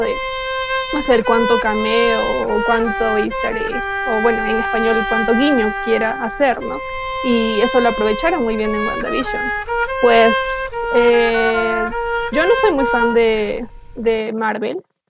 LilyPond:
\new Staff \with { instrumentName = "oboe" } { \time 4/4 \tempo 4 = 146 c''2. b'4 | c''2 ais'8. a'16 g'4 | c''8 a'8 g'2.~ | g'1 |
c''1~ | c''4 cis''4 dis''8 gis'4 ais'8 | c''2 ais'4 gis'8 fis'8 | f'4 ais'4 c''4 ais'4 | }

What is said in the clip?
de hacer cuánto cameo o cuánto easter o bueno, en español cuánto guiño quiera hacer, ¿no? Y eso lo aprovecharon muy bien en WandaVision Pues eh, yo no soy muy fan de, de Marvel.